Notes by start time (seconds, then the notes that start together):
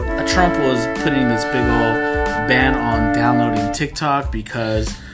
0.00 C#4 E4 A4 E5
0.96 D4 F#5
1.87 D3
2.84 D4 F5